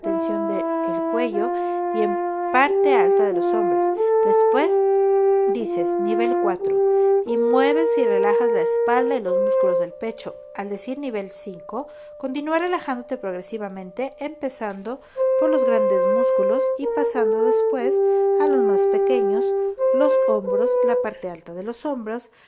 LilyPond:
\new Staff \with { instrumentName = "horn" } { \time 4/4 \tempo 4 = 91 e'2 f'2 | g'4 f'4 a'4 g'4~ | g'8 f'4. g'4 ais'4~ | ais'2 c''4 d''4~ |
d''1~ | d''2. c''4~ | c''4. ais'8 a'4 g'4~ | g'2 c''4 b'4 | }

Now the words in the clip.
tensión del cuello y en parte alta de los hombros. Después dices nivel 4 y mueves y relajas la espalda y los músculos del pecho. Al decir nivel 5, continúa relajándote progresivamente, empezando por los grandes músculos y pasando después a los más pequeños, los hombros, la parte alta de los hombros,